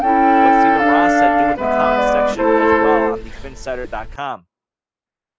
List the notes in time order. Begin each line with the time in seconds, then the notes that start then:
0.00 C#4 E4 A4 G5
0.78 D4 F5
1.56 G#3 B3 B4 E5
1.96 D5
2.34 A3 E4 A4 C5